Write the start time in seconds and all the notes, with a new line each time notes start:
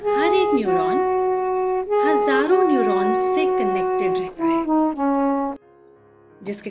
0.00 G#4
0.60 F#4
1.85 G#4
2.44 F#4
4.36 E4
4.65 D#4
4.93 C#4